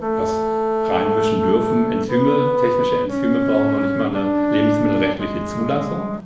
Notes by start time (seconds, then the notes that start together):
0.00 A3
2.07 B3
3.07 C#4
4.12 D4
5.18 G#3